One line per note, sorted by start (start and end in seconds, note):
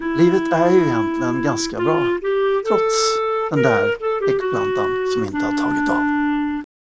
0.00 1.74 E4
1.76 2.20 F4
2.21 2.63 G4
2.63 3.51 A4
3.53 3.97 A#4
4.00 4.21 A4
4.21 4.39 G4
4.39 5.27 F#4
5.31 6.63 D4